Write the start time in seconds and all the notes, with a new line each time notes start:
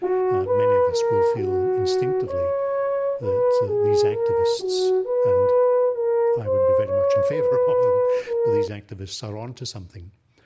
0.01 F#4
0.45 B4
0.91 A#4
1.36 F#4
2.27 C#5
3.21 B4
3.66 G#4
4.12 A#4
4.59 F#4
5.05 B4
5.95 A#4
6.44 C5
6.86 C#5
7.31 B4
8.27 A#4